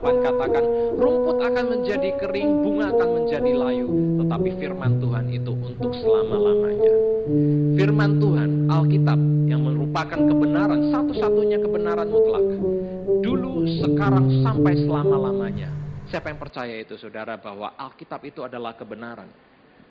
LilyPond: \new Staff \with { instrumentName = "tuba" } { \time 4/4 \tempo 4 = 124 b4 ais4 b2 | cis'4 d'4 ais4 b4 | e4 fis4 b,2 | b8 a8 gis4 a4 d4~ |
d1~ | d4 d'2 gis4~ | gis4 a8 g8 fis4 g8 fis8 | e8 d8 c4 d4 g4 | }